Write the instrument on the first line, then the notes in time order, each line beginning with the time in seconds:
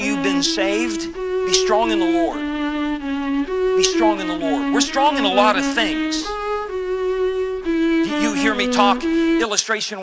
viola
0.00 C#4
0.44 E4
1.15 F#4
1.83 E4
2.32 D4
3.00 C#4
3.47 F#4
3.93 E4
4.18 D#4
4.39 C#4
4.87 D#4
5.08 C#4
5.30 B3
5.53 C#4
5.75 D#4
6.24 G#4
6.69 F#4
7.65 E4
8.09 D4
8.32 C#4
8.52 B3
9.02 E4